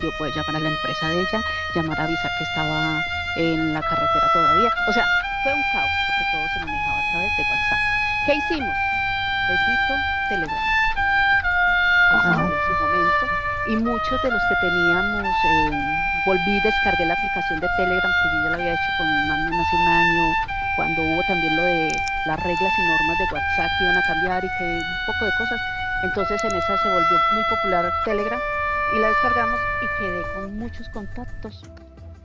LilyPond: \new Staff \with { instrumentName = "oboe" } { \time 4/4 \tempo 4 = 63 dis''2 f''2 | e''4 f''8 g''4. gis''4~ | gis''4 g''2 a''8 g''8 | f''4 d''4. dis''8 f''4 |
a''8 g''2 f''4 g''8~ | g''8 a''4 g''2 a''8~ | a''8 g''4 fis''2 e''8~ | e''4. d''2~ d''8 | }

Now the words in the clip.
yo poder llamar a la empresa de ella, llamar a avisar que estaba en la carretera todavía. O sea, fue un caos porque todo se manejaba a través de WhatsApp. ¿Qué hicimos? Bendito Telegram en su momento. Y muchos de los que teníamos volví descargué la aplicación de Telegram porque yo ya lo había hecho con más hace un año cuando hubo también lo de las reglas y normas de WhatsApp que iban a cambiar y que un poco de cosas. Entonces en esa se volvió muy popular Telegram y la descargamos y quedé con muchos contactos